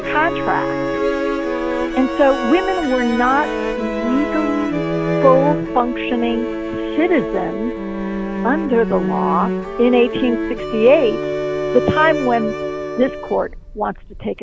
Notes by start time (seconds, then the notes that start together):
0.00 C#3 E4 G#4 C#5
0.96 C#4
1.43 B3
1.89 A#3 C#5 F#5
2.82 B3 D#4 B4
3.29 A3
3.76 G#3 E4 E5
4.70 E3 G#4 D5
5.64 A3 A4 C#5
7.75 G3
8.69 F#3 F#4
9.63 A3 G4
10.12 E4
10.56 D3 F#4 D5